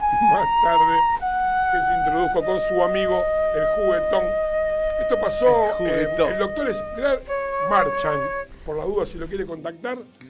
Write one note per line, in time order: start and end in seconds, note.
0.00 0.37 G#5
0.37 1.18 A#5
1.19 2.36 F#5
2.36 7.22 D#5
7.27 8.49 C#5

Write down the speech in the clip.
más tarde, que se introdujo con su amigo el juguetón. Esto pasó, El eh, el doctor es Greg Marchand, por la duda si lo quiere contactar,